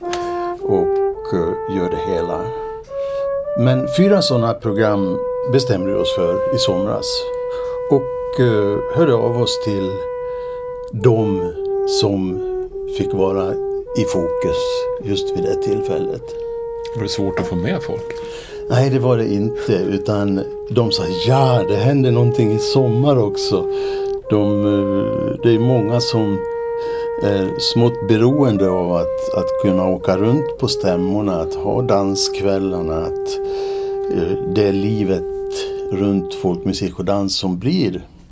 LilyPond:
\new Staff \with { instrumentName = "horn" } { \time 4/4 \tempo 4 = 52 f'8 g'8 a'4. cis''8 d''4 | b'4 c''4 b'2~ | b'4. a'8 g'8 fis'8 g'4 | b'4 g'4 ais'2 |
gis'2 ais'4 gis'4 | g'4 c''4 ais'2~ | ais'8 c''16 d''16 c''4 ais'8 gis'8 g'4~ | g'1 | }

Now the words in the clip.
och eh, gör det hela. Men fyra sådana program bestämde vi oss för i somras. Och uh, hörde av oss till de som fick vara i fokus just vid det tillfället. Var det svårt att få med folk? Nej, det var det inte. Utan de sa ja, det händer någonting i sommar också. De, eh, det är många som är smått beroende av att, att kunna åka runt på stämmorna, att ha danskvällarna, att eh, det är livet runt folkmusik och dans som blir